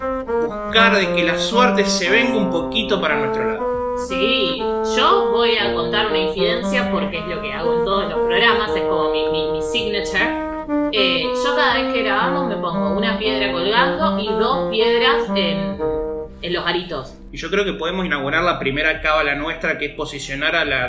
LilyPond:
\new Staff \with { instrumentName = "bassoon" } { \time 4/4 \tempo 4 = 118 c'8 ais8 gis8 g8 f4 g4 | c2 a4 b4 | c'4 a4 ais4 ais,4 | dis8 f8 g4 gis4 ais8 gis8 |
ais4 dis2. | dis'4 d'8 c'8 b4 c'4 | f4 g4 c4 f8 g8 | a8 f8 ais4 g4 dis4 | }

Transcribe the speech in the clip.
buscar de que la suerte se venga un poquito para nuestro lado. Sí, yo voy a contar una infidencia porque es lo que hago en todos los programas, es como mi, mi- mi signature. Eh, yo cada vez que grabamos me pongo una piedra colgando y dos piedras en, en los aritos. Y yo creo que podemos inaugurar la primera cábala nuestra, que es posicionar a la